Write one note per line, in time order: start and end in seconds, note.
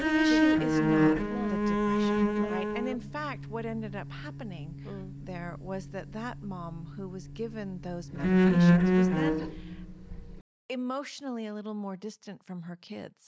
0.00 0.57 D#4
0.57 1.16 D#3
1.18 2.94 G#3
2.94 8.23 C#3
8.24 8.51 F#3
8.51 8.80 F3
8.81 9.10 F#3
9.10 9.40 D#3